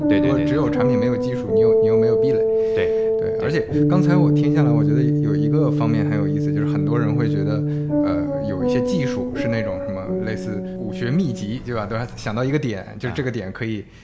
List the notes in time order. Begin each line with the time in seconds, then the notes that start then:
0.00 D4
0.73 B3
1.47 A3
3.71 D3
7.89 D4
8.25 C#4
8.59 B3
9.35 C#4
10.06 F#3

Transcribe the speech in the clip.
对对对对如果只有产品没有技术，你又你又没有壁垒。对，对，而且刚才我听下来，我觉得有一个方面很有意思，就是很多人会觉得，呃，有一些技术是那种什么类似武学秘籍，对吧？都是想到一个点，就是这个点可以